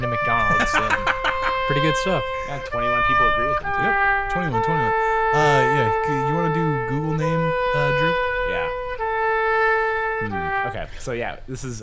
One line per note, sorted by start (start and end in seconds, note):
0.00 0.90 D5
0.92 2.70 C5
2.70 3.60 D5
3.62 4.51 G4
4.51 7.20 A4
7.20 8.98 B4
8.98 10.30 A4
10.30 10.75 G4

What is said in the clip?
to McDonald's and pretty good stuff. yeah, 21 people agree with them too. Yep. 21, 21. Uh, yeah. You want to do Google name, uh, Drew? Yeah. Hmm. Okay. So yeah, this is